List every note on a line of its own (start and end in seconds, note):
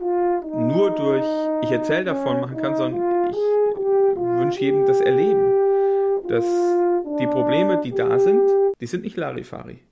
0.00 0.41 F4
0.41 2.04 D#4
2.04 2.45 C#4
2.52 2.91 D#4
2.91 3.32 F4
3.32 3.74 G#4
3.75 4.16 G4
4.16 4.56 F4
4.56 6.22 G4
6.23 7.04 F4
7.04 7.87 D4
7.91 8.74 G4